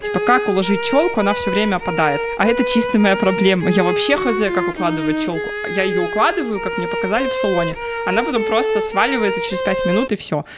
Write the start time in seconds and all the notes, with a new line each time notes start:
0.01 G#4
0.60 A#4
1.15 B4
1.79 A#4
2.39 B4
2.96 A#4
3.60 G#4
4.15 F#4
4.45 F4
4.75 D#4
5.33 G#4
6.54 A#4
7.13 C5
7.74 A#4
8.34 A4
8.91 A#4
9.49 C5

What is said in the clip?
Типа, как уложить челку, она все время опадает. А это чисто моя проблема. Я вообще хз, как укладывать челку. Я ее укладываю, как мне показали в салоне. Она потом просто сваливается через 5 минут, и все.